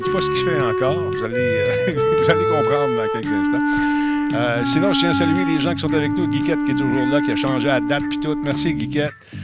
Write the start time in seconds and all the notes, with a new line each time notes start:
0.00 F#4
1.30 B4
1.94 A4
3.21 D4
4.53 C#4
5.81 D4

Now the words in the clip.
dis pas ce qu'il fait encore. Vous allez, euh, vous allez comprendre dans quelques instants. Euh, sinon, je tiens à saluer les gens qui sont avec nous. Guiquette qui est toujours là, qui a changé à date puis tout. Merci, Guiquette.